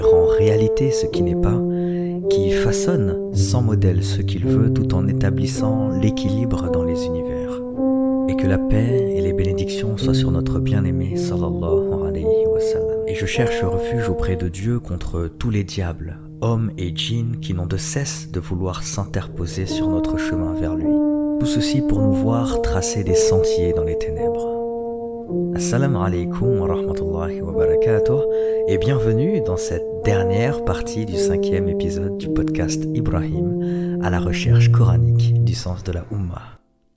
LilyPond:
\new Staff \with { instrumentName = "tuba" } { \time 4/4 \tempo 4 = 54 a4 f4 g4 g,4 | c4 c'4 b4 c'4 | g4 c4 f8 g8 a4 | ais4 dis2.~ |
dis4.~ dis16 dis'4 d'4 c'16~ | c'16 ais8 a4 ais4 f4 g16~ | g8. a2~ a16 ais4 | g4 dis4 f4 ais,4 | }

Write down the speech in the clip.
rend réalité ce qui n'est pas, qui façonne sans modèle ce qu'il veut tout en établissant l'équilibre dans les univers. Et que la paix et les bénédictions soient sur notre bien-aimé sallallahu alayhi wa sallam. Et je cherche refuge auprès de Dieu contre tous les diables, hommes et djinns qui n'ont de cesse de vouloir s'interposer sur notre chemin vers lui. Tout ceci pour nous voir tracer des sentiers dans les ténèbres. Assalamu alaikum wa rahmatullahi wa barakatuh et bienvenue dans cette dernière partie du cinquième épisode du podcast Ibrahim à la recherche coranique du sens de la Ummah.